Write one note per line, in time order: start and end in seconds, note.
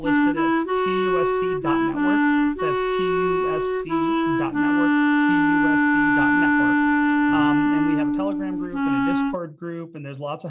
0.03 0.33 D4
0.33 0.65 E4
0.65 1.61 F#4
1.61 1.93 E4
1.93 2.55 D4
2.55 3.84 F#4
3.86 4.50 E4
4.50 8.70 D4
8.70 9.34 C#4